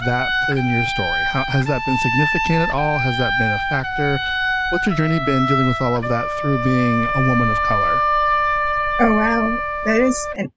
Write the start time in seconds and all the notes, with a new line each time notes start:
0.00 F#5
0.56 G5
1.65 A5
2.77 G5
3.83 F#5
4.89 E5
6.01 D5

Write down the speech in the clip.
that played in your story? How has that been significant at all? Has that been a factor? What's your journey been dealing with all of that through being a woman of color? Oh, wow. That is an